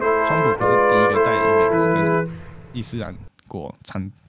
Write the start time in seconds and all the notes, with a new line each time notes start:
0.00 A3 E4 A4 C5
0.58 G#3 F4 B4 D5
1.12 A3 E4 A4 C5
1.70 E3 B4
1.98 G#4